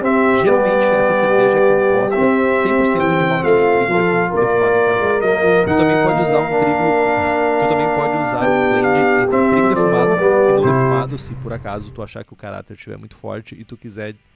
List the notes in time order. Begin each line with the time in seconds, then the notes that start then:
0.00 C4 G4 E5
0.45 G3 B3 D5
2.10 C4 E5
2.97 E3 G5
3.42 A3 F4 F5
3.87 F3 F4 A4
4.30 A#3 A#4 D5
4.99 G#3
5.21 F#3 A#3 D#5
5.42 F3
5.66 D#3 D#4 F#5
6.08 A#3 F5
6.50 D4
8.39 B3 G4 G5
8.82 F5
9.30 C4 E5
9.74 F3 A4 D5
9.94 B3
10.06 A3
10.17 G3 B3 G4
10.62 C3 E4 C5